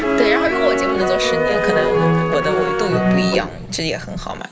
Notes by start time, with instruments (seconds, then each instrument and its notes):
0.00 double bass C#4, cello E4, violin G#4, trumpet E5
0.48 double bass A#3, cello C#4, violin F#4
0.99 double bass B3, cello B3, trumpet D#5
1.21 double bass A#3
1.45 double bass G#3, violin G#4
1.69 double bass F#3
1.93 double bass E3, trumpet C#5
2.42 double bass F#3, cello A#3, violin F#4
2.90 double bass B2, cello F#3, trumpet D#5